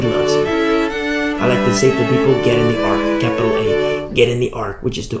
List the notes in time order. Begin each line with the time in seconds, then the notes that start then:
0.00 D3 F#4 A4 D5
0.45 C#4 E4 E5
0.89 D4 F#5
1.37 G3 B4 E5
1.79 A3 C#4 A4
2.27 D3 F#4 D5
2.73 G#3 E4 B4
3.19 A3 C#5
3.37 F#4 A4
3.53 G4
3.63 D3 F#4 D5